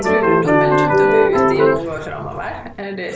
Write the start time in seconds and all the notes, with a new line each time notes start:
0.00 F#3 A3 A4 D5
0.22 E3 G4 C5
0.43 D3 D4 F#4 D5
0.70 C5
0.88 G3 G4 B4
1.09 A3
1.31 C4 E4 A4
1.56 A3 C4 B4
1.65 C5